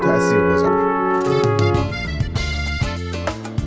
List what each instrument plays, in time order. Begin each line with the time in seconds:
0.00 tuba F3, trombone C#4, horn G#4, trumpet B4
0.63 tuba F#3, trumpet A4
0.94 horn F#4
1.25 tuba C#3, trumpet G#4
1.56 horn F4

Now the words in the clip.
تأثیر گذار